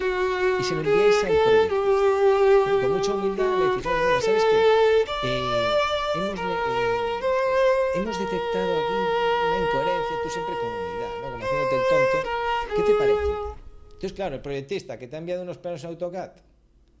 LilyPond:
\new Staff \with { instrumentName = "violin" } { \time 4/4 \tempo 4 = 142 fis'2 gis'4 a'4 | g'1 | fis'4 b'4 a'2 | d''2. ais'4~ |
ais'4 c''2 ais'4~ | ais'1~ | ais'2. c''4~ | c''4 ais'4 gis'2 | }